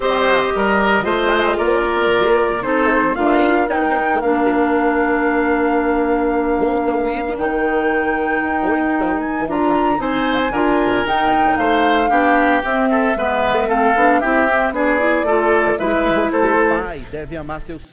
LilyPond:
<<
  \new Staff \with { instrumentName = "flute" } { \time 4/4 \tempo 4 = 114 dis''2. d''4~ | d''4 c''4 f''4 g''4 | f''1~ | f''2 g''2~ |
g''4. gis''8 ais''4 gis''4~ | gis''4 g''4 f''2 | e''2 f''4 e''4 | d''2 e''4 c''4 | }
  \new Staff \with { instrumentName = "oboe" } { \time 4/4 c''4 ais'4 c''4 ais'4~ | ais'4 a'4 ais'2~ | ais'1~ | ais'1~ |
ais'2. c''4 | ais'2 c''4 g'4~ | g'8 a'8 b'4 a'4 g'4 | gis'4 a'4 b'4 a'4 | }
  \new Staff \with { instrumentName = "clarinet" } { \time 4/4 g'2 f'2~ | f'4 dis'4 f'4 dis'4 | d'1~ | d'2 dis'2~ |
dis'2 f'4 dis'4 | f'4 dis'2 d'4 | c'4 b4 c'8 d'8 e'8 c'8 | d'8 e'8 f'4 e'2 | }
  \new Staff \with { instrumentName = "bassoon" } { \time 4/4 c'4 g4 a4 ais4~ | ais4 c'4 d'4 dis'4 | ais1~ | ais2 dis2 |
dis'2 d'4 c'4 | d'4 dis'4 a4 b4 | c'4 gis4 a8 b8 c'4 | b4 a4 gis4 a4 | }
>>